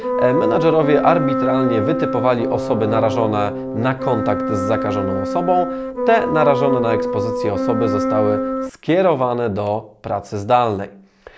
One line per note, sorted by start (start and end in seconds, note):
0.00 0.79 B3
0.79 2.36 C4
2.36 3.94 C3
3.97 5.94 C4
5.94 7.51 B3
7.51 8.69 C4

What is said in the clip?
E, menadżerowie arbitralnie wytypowali osoby narażone na kontakt z zakażoną osobą. Te narażone na ekspozycję osoby zostały skierowane do pracy zdalnej.